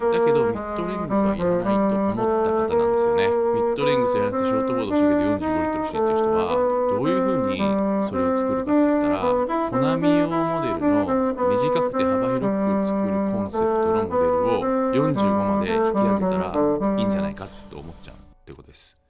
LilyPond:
\new Staff \with { instrumentName = "bassoon" } { \time 4/4 \tempo 4 = 111 ais4 gis4 g8 f8 g4 | a4 ais2 b4 | c'4 d'4 dis'4 a4 | b4 c'4 g4 c'4 |
d'4 b8 e'8 c'8 d'8 e'4 | d'8 c'8 b4 c'4 g4~ | g4 a4 b4 c'4 | g4 a8 g8 fis8 d8 g4 | }